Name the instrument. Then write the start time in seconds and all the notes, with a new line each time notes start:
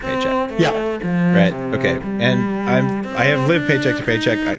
cello
0.02 C4
0.49 A3
1.03 F3
1.49 C3
2.03 G3
3.03 C4
3.52 D4
4.04 D#4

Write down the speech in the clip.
paycheck. Yeah. Right. Okay. And I'm I have lived paycheck to paycheck. I,